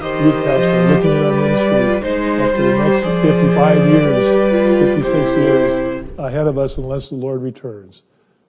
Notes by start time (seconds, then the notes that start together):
0.00 D#3 G4 C5 D#5
0.56 F3
1.01 G3 B4 D5
1.77 F4
2.01 G#3 D#4 C5
2.52 G3 F4
2.76 G4
3.02 F3 G#4 D5
4.01 G3 G4 B4
4.51 F4
4.99 C3 G4 C5
5.05 E4